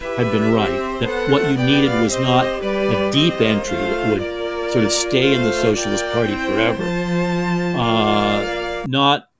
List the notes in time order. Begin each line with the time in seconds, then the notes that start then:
0.00 E4 G4 B4 E5
0.28 D4
0.51 C4 C5
1.02 B3 A4 F#5
1.31 A3
1.55 B3 G4 D5 G5
1.84 F5
2.07 C4 C5 D#5
2.60 G3 B4 D5
3.11 C4 C5 D#5
3.38 A#3
3.65 A3 F4 F5
4.18 A#3 A#4 D5
5.21 A3 C5 F5
5.72 A#3 D5 G5
6.25 C4 E4 C5
6.77 F3 F4 A5
7.82 A#3 D5 F5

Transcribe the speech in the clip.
had been right, that what you needed was not a deep entry that would sort of stay in the Socialist Party forever, uh, not